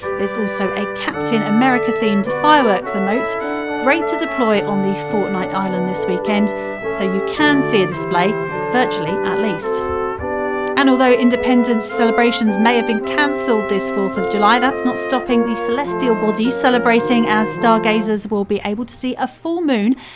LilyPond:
<<
  \new Staff \with { instrumentName = "trumpet" } { \time 4/4 \tempo 4 = 106 d''2 fis''4 e''4 | d''4 e''4 fis''4 e''4 | fis''2. e''4~ | e''4 d''4 c''2 |
b'4 a'4 d''4 e''4~ | e''4 f''4 g''4 e''4~ | e''4 f''4 dis''4 cis''4 | c''4 ais'4 c''2 | }
  \new Staff \with { instrumentName = "horn" } { \time 4/4 b'2 d''4. cis''8 | b'4 a'2.~ | a'2 b'2 | a'8 g'8 fis'4 g'4 a'4 |
g'4 fis'4 g'4. a'8 | b'4 a'4 g'2~ | g'4 f'2.~ | f'8 dis'8 cis'4 fis'4 f'4 | }
  \new Staff \with { instrumentName = "trombone" } { \time 4/4 g'2 a'2 | fis'8 g'8 fis'8 e'4 d'4 cis'8 | d'1 | cis'4 a4 e'4 d'4~ |
d'4 c'4 d'4 c'4 | b4 c'4 d'4 c'4~ | c'2. ais4 | a4 ais2 a4 | }
  \new Staff \with { instrumentName = "tuba" } { \time 4/4 g2 d4 a4 | b4 cis'4 d'4 a4 | d4 d'8 cis'8 b8 a8 g4 | a4 d4 e4 fis4 |
g4 a4 b4 c'4 | gis4 a4 b4 c'4~ | c'4 a2 ais4 | f4 fis8 f8 dis4 f4 | }
>>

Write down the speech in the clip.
there's also a Captain America themed fireworks emote, great to deploy on the Fortnite Island this weekend, so you can see a display, virtually at least. And although independence celebrations may have been cancelled this 4th of July, that's not stopping the celestial bodies celebrating as stargazers will be able to see a full moon